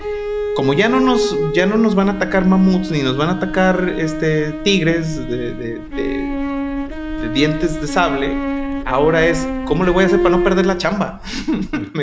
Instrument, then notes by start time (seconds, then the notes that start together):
viola
0.00 G#4
1.98 D#4
5.90 C#4
6.89 D#4
7.86 C#4
8.85 C4
9.82 F4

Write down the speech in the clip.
Como ya no, nos, ya no nos van a atacar mamuts ni nos van a atacar este, tigres de, de dientes de sable, Ahora es, ¿cómo le voy a hacer para no perder la chamba? Me